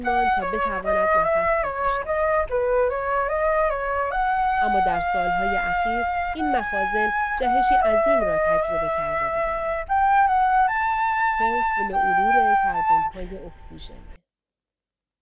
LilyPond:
\new Staff \with { instrumentName = "flute" } { \time 4/4 \tempo 4 = 146 fis''4 cis''4 dis''4 e''4 | cis''4 dis''4 b'4 cis''4 | dis''4 cis''4 fis''2 | f''2.~ f''8 fis''8 |
gis''2 fis''4 e''4 | dis''4 e''2. | g''4 fis''4 a''2~ | a''4 g''2 a''4 | }